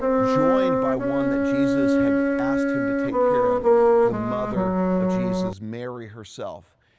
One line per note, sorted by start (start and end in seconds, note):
0.00 0.97 C4
0.98 3.11 C#4
3.11 3.60 B3
3.62 4.10 A#3
4.10 4.54 G#3
4.54 5.51 F#3